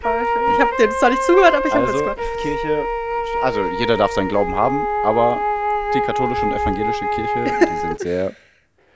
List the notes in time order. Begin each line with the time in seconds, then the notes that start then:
0.03 A#4
0.71 C5
2.16 A#4
4.33 G#4